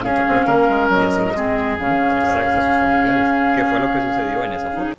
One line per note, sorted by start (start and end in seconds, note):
0.00 1.31 C#4
0.00 0.25 C#4
0.00 0.45 G#4
0.00 0.89 F5
0.28 0.46 C4
0.45 0.68 A#3
0.45 1.33 A#4
0.69 0.89 G#3
0.89 1.32 F#3
0.89 1.77 D#5
1.34 1.78 G#3
1.34 1.78 C4
1.34 4.94 G#4
1.77 4.94 C#3
1.77 4.73 C#4
1.77 4.94 F5
4.73 4.94 D#4